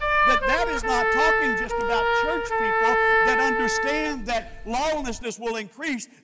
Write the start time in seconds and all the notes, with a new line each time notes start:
0.00 D5
0.41 C5
0.58 A#4
0.82 A4
1.69 A#4
2.49 A4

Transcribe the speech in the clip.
But that is not talking just about church people that understand that lawlessness will increase.